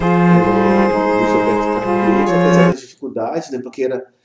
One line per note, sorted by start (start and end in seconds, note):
0.00 0.44 F3
0.00 0.90 F4
0.00 2.72 G#4
0.00 2.24 C5
0.44 0.89 G3
0.90 1.82 G#3
0.90 1.81 D#4
1.83 2.29 G3
1.83 2.72 F4
2.26 2.72 F3
2.26 2.72 C#5